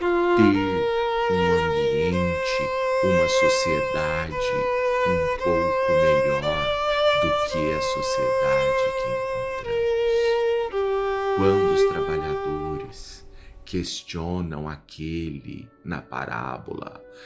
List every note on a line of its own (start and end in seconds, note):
0.00 0.54 F4
0.54 2.12 A#4
2.12 4.26 C5
4.31 5.38 B4
5.39 6.42 C5
6.42 7.49 D5
7.50 9.63 C5
9.63 10.70 A#4
10.70 12.85 G4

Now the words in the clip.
ter um ambiente, uma sociedade, um pouco melhor do que a sociedade que encontramos. Quando os trabalhadores questionam aquele na parábola